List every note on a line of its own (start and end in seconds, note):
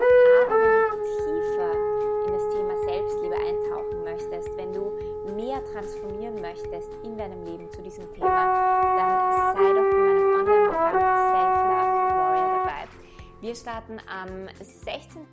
0.00 0.45 B4
0.50 0.91 A4
0.91 8.18 G#4
8.21 9.56 F#4
9.56 10.46 G4
10.46 10.69 G#4
10.71 10.93 E4
10.93 12.74 F#4